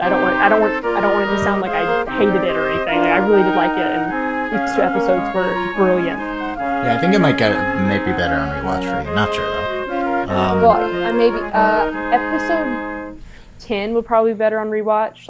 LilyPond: <<
  \new Staff \with { instrumentName = "flute" } { \time 4/4 \tempo 4 = 146 c''2 d''4 dis''4 | f''4 c''8 d''8 dis''4 f''4 | g''4 fis''4 gis''4 f''4~ | f''4 ais''4 gis''4. fis''8 |
f''4. dis''8 gis''4. fis''8 | f''8 fis''16 gis''16 fis''8 f''8 dis''2 | f''4 dis''4 f''8 dis''16 f''16 cis''4 | dis''4 c''2. | }
  \new Staff \with { instrumentName = "oboe" } { \time 4/4 g'4. a'8 ais'2 | c''4 g'4 c''4 ais'4~ | ais'2 gis'2 | cis''2. c''4 |
gis'1~ | gis'4 ais'4 c''2~ | c''8 ais'8 a'8 ais'8 c''4. ais'16 gis'16 | ais'4 gis'2. | }
  \new Staff \with { instrumentName = "clarinet" } { \time 4/4 dis'2 f'4 g'4 | gis'4 dis'4 g'4 f'4 | dis'2. cis'4~ | cis'4 fis'8 f'8 dis'8 cis'8 dis'4 |
cis'2 dis'8 cis'8 dis'4 | cis'2 gis'4. fis'8 | f'4 fis'4 f'2 | dis'1 | }
  \new Staff \with { instrumentName = "bassoon" } { \time 4/4 c4 c'4 ais8 gis8 g4 | gis8 ais8 c'2 d'4 | dis'2 c'4 cis'8 c'8 | ais8 gis8 fis4 gis2 |
cis4 cis'4 c'2 | cis'4 fis4 gis2 | cis'4 c'8 ais8 a8 f8 ais8 gis8 | g8 dis8 gis2. | }
>>